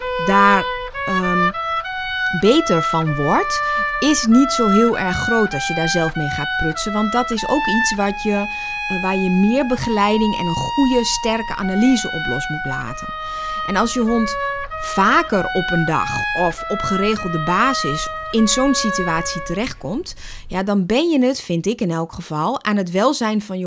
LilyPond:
\new Staff \with { instrumentName = "oboe" } { \time 4/4 \tempo 4 = 98 b'4. cis''8 d''8 e''8 fis''4 | e''4 d''2 e''4 | fis''4 g''4 fis''4 e''4 | a''4 gis''2. |
ais''2. fis''4~ | fis''4 dis''2 cis''4 | dis''4 fis''4 gis''4 e''4 | dis''2 cis''2 | }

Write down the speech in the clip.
daar um, beter van wordt, is niet zo heel erg groot als je daar zelf mee gaat prutsen. Want dat is ook iets wat je, uh, waar je meer begeleiding en een goede, sterke analyse op los moet laten. En als je hond vaker op een dag of op geregelde basis in zo'n situatie terechtkomt, ja, dan ben je het, vind ik in elk geval, aan het welzijn van je